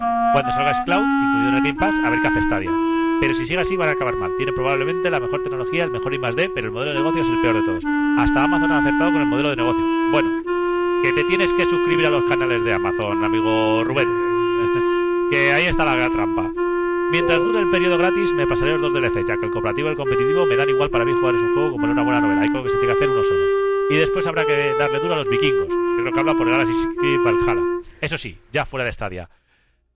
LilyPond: \new Staff \with { instrumentName = "clarinet" } { \time 4/4 \tempo 4 = 69 ais8 b8 cis'4 dis'4 e'4 | fis'1 | e'4 d'2 e'4 | f'2. e'4 |
f'2 e'4 f'4~ | f'2. g'4 | f'4 d'4 g'2 | a'4 g'8 f'8 e'4 f'4 | }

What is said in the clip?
Cuando salga Cloud, incluido en el Game Pass, a ver qué hace Stadia. Pero si sigue así van a acabar mal. Tiene probablemente la mejor tecnología, el mejor I+D, pero el modelo de negocio es el peor de todos. Hasta Amazon ha acertado con el modelo de negocio. Bueno, que te tienes que suscribir a los canales de Amazon, amigo Rubén. Eh, Que ahí está la gran trampa. Mientras dure el periodo gratis, me pasaré los dos DLC, ya que el cooperativo y el competitivo me dan igual para mí jugar es un juego como una buena novela. Hay cosas que se tiene que hacer uno solo. Y después habrá que darle duro a los vikingos. Yo creo que habla por el Assassin's Creed Valhalla. Eso sí, ya fuera de Stadia.